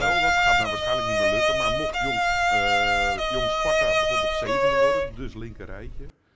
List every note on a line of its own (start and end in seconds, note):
0.00 0.64 F5
0.64 1.92 D#5
1.93 3.17 F5
3.17 4.45 D#5
4.46 5.10 C#5